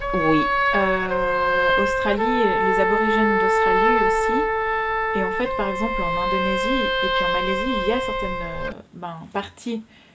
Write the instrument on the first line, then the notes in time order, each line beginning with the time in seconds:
oboe
0.00 C#5
1.09 C5
2.17 A4
5.43 C5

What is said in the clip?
Oui. Euh, Australie, les aborigènes d'Australie aussi. Et en fait, par exemple, en Indonésie et puis en Malaisie, il y a certaines euh, ben, parties